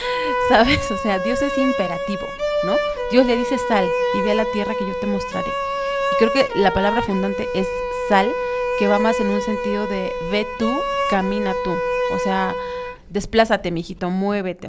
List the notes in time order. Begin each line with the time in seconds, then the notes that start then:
0.00 B4
0.63 C#5
2.38 D5
2.96 B4
5.31 C#5
6.49 A#4
7.10 B4
10.59 C#5
11.20 B4